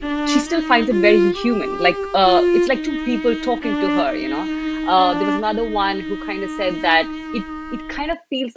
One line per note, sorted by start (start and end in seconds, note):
0.01 0.45 D4
0.45 0.90 D#4
0.91 1.34 F4
1.34 2.24 G4
2.24 2.69 F4
2.69 3.60 D#4
3.62 4.05 D4
4.05 4.95 D#4
4.96 5.41 D4
5.42 8.12 D#4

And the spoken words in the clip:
she still finds it very human. Like uh, it's like two people talking to her, you know. Uh, there was another one who kind of said that it it kind of feels